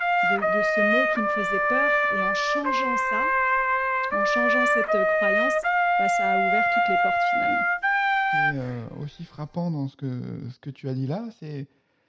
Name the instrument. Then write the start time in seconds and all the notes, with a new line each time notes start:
trumpet
0.00 F5
0.41 D#5
1.15 D5
2.64 C5
4.11 D5
4.87 D#5
5.63 F5
7.81 G5